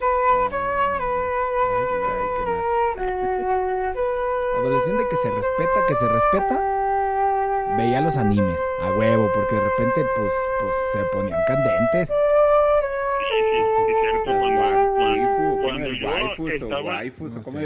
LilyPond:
\new Staff \with { instrumentName = "flute" } { \time 4/4 \tempo 4 = 122 b'4 cis''4 b'2~ | b'4 ais'4 fis'2 | b'2. c''4 | d''4 g'2.~ |
g'4 c''2.~ | c''2. e''4~ | e''8 d''4. cis''4 a'4~ | a'4 g'2. | }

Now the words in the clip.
No, no mames. Ay, Ay. ¿qué más? Adolescente que se respeta, que se respeta, veía los animes, a huevo, porque de repente, pues, pues se ponían candentes. Sí, sí, sí, es cierto. Las Cuando, cuando, waifu, ¿cómo cuando es? yo waifus o estaba, waifus, o No cómo sé.